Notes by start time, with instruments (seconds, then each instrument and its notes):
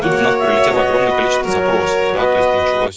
0.00 double bass A#3, saxophone F#4, violin C#5, clarinet F#5
0.39 clarinet E5
0.72 double bass B3, clarinet D#5
1.09 violin B4
1.43 double bass F#3, violin A#4, clarinet C#5
2.15 double bass B3, violin B4, clarinet D#5